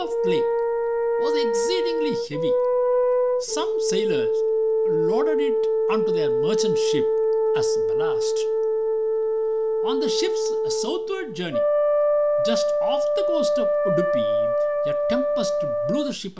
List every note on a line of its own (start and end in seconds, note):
0.00 2.31 A#4
2.31 3.47 B4
3.48 11.51 A4
11.51 16.12 D5